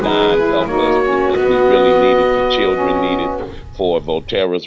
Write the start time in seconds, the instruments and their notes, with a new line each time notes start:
0.00 double bass G#3, saxophone D#4, viola G#4, oboe B4
0.37 saxophone E4
0.65 double bass A#3, saxophone D#4, viola F#4, oboe C#5
1.03 saxophone C#4
1.32 double bass B3, saxophone B3, oboe D#5
2.73 saxophone C#4